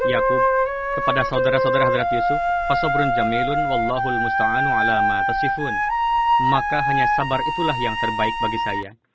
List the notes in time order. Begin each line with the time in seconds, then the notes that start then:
0.00 C5
0.65 C#5
1.34 C5
1.97 F5
3.94 G5
5.58 G#5
5.89 A#5
6.54 G#5
7.19 A#5